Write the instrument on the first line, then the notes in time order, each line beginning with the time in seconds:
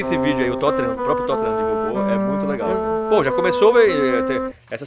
bassoon
0.00 C3
0.65 C4
0.96 B3
1.30 A3
1.93 G3
2.59 A3
3.24 B3
3.86 C4